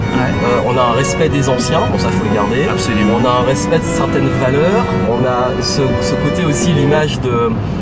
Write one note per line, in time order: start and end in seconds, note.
0.00 0.31 F#3
0.00 0.64 C#4
0.00 0.29 A#4
0.00 0.65 F#5
0.31 0.62 G#3
0.31 0.62 B4
0.62 1.26 A#3
0.62 1.91 F#4
0.62 1.26 C#5
0.62 1.29 C#5
1.28 1.91 B3
1.28 1.92 B4
1.28 1.93 D#5
1.91 2.21 F#3
1.91 2.55 C#4
1.91 2.21 A#4
1.91 3.84 F#5
2.21 2.53 G#3
2.21 2.53 B4
2.54 3.19 A#3
2.54 2.87 F#4
2.54 3.18 C#5
2.88 3.16 E4
3.16 3.81 B3
3.16 3.80 D4
3.16 4.46 B4
3.81 4.45 C#4
3.81 4.46 E4
3.81 5.11 E5
4.47 5.13 F#3
4.47 6.37 F#4
4.47 5.11 A#4
5.11 6.40 B3
5.11 6.73 B4
5.11 7.01 D5
6.37 7.01 G3
6.37 7.01 F4
6.73 7.01 A4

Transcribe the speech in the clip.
Ouais. Euh, on a un respect des anciens, bon ça faut le garder. Absolument. On a un respect de certaines valeurs. On a ce, ce côté aussi l'image de,